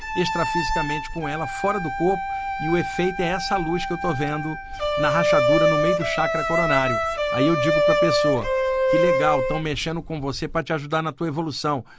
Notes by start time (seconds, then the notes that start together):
0.00 A5
1.20 G5
4.79 D5
6.00 E5
7.17 D5
8.42 C5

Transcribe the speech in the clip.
extrafisicamente com ela fora do corpo e o efeito é essa luz que eu estou vendo na rachadura no meio do chakra coronário. Aí eu digo para a pessoa, que legal, estão mexendo com você para te ajudar na tua evolução.